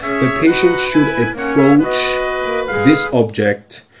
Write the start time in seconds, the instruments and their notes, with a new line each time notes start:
0.00 double bass C#4, clarinet G#4, oboe C#5, trumpet E5
0.45 double bass D#4, clarinet F#4, oboe B4, trumpet F#5
0.90 double bass E4, clarinet E4, trumpet G#5
1.32 double bass A#3, clarinet C#4, oboe C#5, trumpet F#5
1.57 trumpet E5
1.77 double bass B3, clarinet F#4, oboe B4
1.83 trumpet D#5
2.44 double bass A#3
2.67 double bass G#3, clarinet G#4, trumpet F5